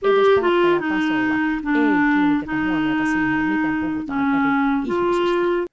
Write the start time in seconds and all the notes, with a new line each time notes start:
0.02 G4
0.41 F4
0.80 D#4
1.63 D4
2.45 D#4
4.07 C#4
4.86 F4